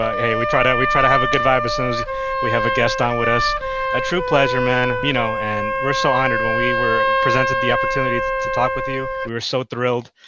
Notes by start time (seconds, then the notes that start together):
0.00 D5
2.05 C5
3.08 D5
3.60 C5
4.15 B4
5.14 C5